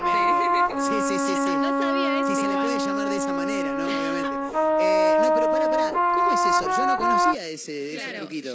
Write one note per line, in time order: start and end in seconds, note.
0.00 0.70 F4
0.71 4.53 C#4
4.53 5.92 D#4
5.93 6.63 F4
6.63 6.98 F#4
7.00 7.34 F4